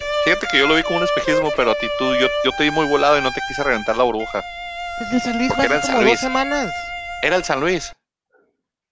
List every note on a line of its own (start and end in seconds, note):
0.00 0.41 D5
0.43 0.83 F5
0.83 1.24 D5
1.24 1.45 C5
1.45 1.55 D5
1.57 1.67 D#5
1.67 2.48 D5
2.48 4.15 G5
4.19 7.93 F5